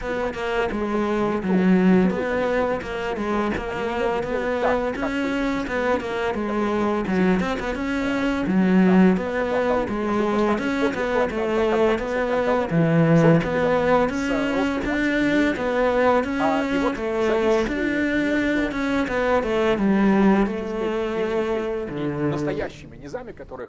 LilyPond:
\new Staff \with { instrumentName = "cello" } { \time 4/4 \tempo 4 = 85 b8 ais8 gis4 fis4 b4 | ais8 gis8 ais4 b4 cis'4 | b8 ais8 gis4 fis8 c'16 b16 cis'4 | fis4 b4 gis4 cis'8 b8 |
a4 b4 e4 b4 | cis'4 d'4 b4 cis'4 | a4 d'4. cis'8 b8 a8 | g4 a2 d4 | }